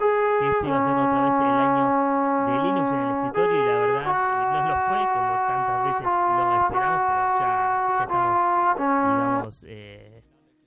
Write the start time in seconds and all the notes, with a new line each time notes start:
0.00 G#4
0.65 C#4
3.34 G#4
4.05 F#4
6.03 F4
6.73 F#4
8.08 F4
8.77 C#4